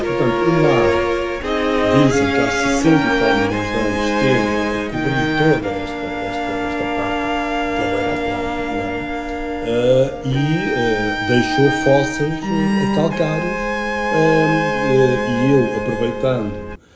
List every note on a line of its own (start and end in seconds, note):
0.00 1.40 A#3
0.00 1.40 F4
0.00 1.40 A#4
0.00 1.44 C#5
1.42 2.10 C4
1.42 2.13 D#4
1.42 2.81 G#4
1.42 2.11 D#5
2.10 2.80 C#4
2.10 3.51 C#4
2.10 2.80 F5
2.83 3.52 A#3
2.83 3.50 A#4
2.83 3.48 G5
3.48 4.92 G#3
3.48 5.61 D#4
3.48 4.90 C5
3.48 4.88 G#5
4.90 5.61 D#3
4.90 13.10 A#4
4.90 5.62 G5
5.61 10.32 A#3
5.61 10.32 D4
5.61 10.33 F5
10.32 16.76 D#4
10.32 12.42 D#4
10.32 12.40 G5
12.40 13.12 G3
12.40 13.10 A#5
13.10 16.76 G#3
13.10 16.76 C5
13.10 16.76 G#5